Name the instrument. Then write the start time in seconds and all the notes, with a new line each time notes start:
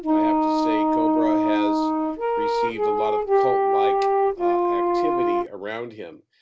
saxophone
0.00 D#4
2.17 A#4
2.73 G#4
3.24 G4
4.35 F4